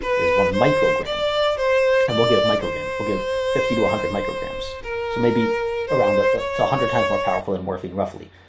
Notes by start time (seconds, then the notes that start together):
0.02 B4
0.51 C5
1.05 D5
1.57 C5
2.08 D5
2.60 C5
4.83 A#4
5.87 C5
6.38 C#5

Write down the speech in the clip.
is one microgram and we'll give micrograms. We'll give 50 to 100 micrograms. So maybe around a, it's 100 times more powerful than morphine, roughly.